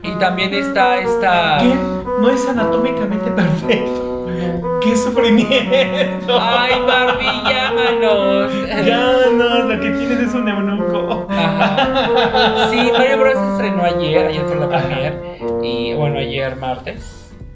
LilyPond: \new Staff \with { instrumentName = "bassoon" } { \time 4/4 \tempo 4 = 117 gis4 cis'8 b8 ais8 gis8 fis4 | b4 e4 fis4 b,4~ | b,4 b4 ais8 gis8 fis4~ | fis4 b4 gis4 ais4 |
c'4 cis'4 ais8 c'8 cis'4 | gis4 f4 g4 c'8 ais8 | a4 ais8 a8 g4 f8 dis8 | f2 ais,2 | }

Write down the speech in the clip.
y también está esta. Ken no es anatómicamente perfecto. No. ¡Qué sufrimiento! Ay, Barbie, llámanos. No, lo que tienes es un eunuco. Ajá. Sí, Mario Bros. se estrenó ayer, ayer fue la premier. Y bueno, ayer martes.